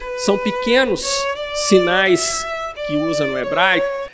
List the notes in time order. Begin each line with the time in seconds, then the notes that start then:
0.00 B4
1.01 C#5
1.35 D5
2.05 E5
2.76 D5
3.42 C#5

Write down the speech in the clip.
são pequenos sinais que usa no hebraico.